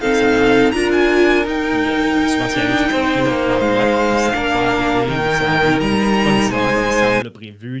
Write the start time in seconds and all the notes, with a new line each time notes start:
0.00 C4 D#4 A4 F5
0.71 D4 F4 A#4 A#5
0.91 G#5
1.44 D#4 G5
2.53 D4
2.91 C4 C5
3.26 A#3
3.60 G#3 F5
4.33 A#3 D4 A#4
5.07 D#3 D#4 G5
5.80 G3 A#5
6.50 G#3 C5 G#5